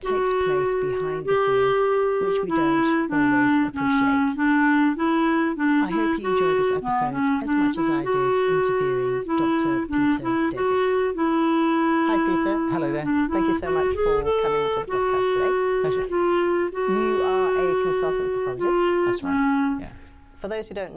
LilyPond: \new Staff \with { instrumentName = "clarinet" } { \time 4/4 \tempo 4 = 97 fis'2 g'2 | e'4 d'4 cis'4 d'4 | e'4 d'8 e'8 fis'4 b8 cis'8 | d'8 e'8 fis'2 e'4 |
d'8 e'8 fis'4 e'2~ | e'4 d'8 e'8 fis'8 gis'8 a'4 | fis'2 f'4 fis'4~ | fis'2 f'4 cis'4 | }